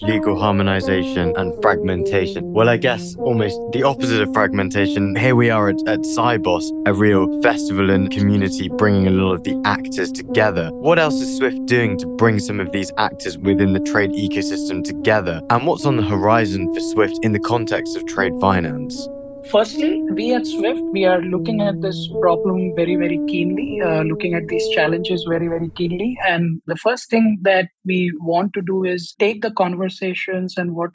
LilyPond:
\new Staff \with { instrumentName = "tuba" } { \time 4/4 \tempo 4 = 76 dis'8 cis'8 c'8 ais8 gis8 g8 f4 | ais4 c'4 d'4 dis'4~ | dis'4 d'4 c'4 b4 | c'4 b4 c'4 b4 |
cis'4 d'2 cis'4 | dis'4 e'2 b4 | cis'4 dis'4 e'4 e4 | a4 d'4 gis4 a4 | }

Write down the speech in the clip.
Legal harmonization and fragmentation. Well, I guess almost the opposite of fragmentation. Here we are at, at Sibos, a real festival and community bringing a lot of the actors together. What else is Swift doing to bring some of these actors within the trade ecosystem together? And what's on the horizon for Swift in the context of trade finance? Firstly, we at Swift, we are looking at this problem very, very keenly, uh, looking at these challenges very, very keenly. And the first thing that we want to do is take the conversations and what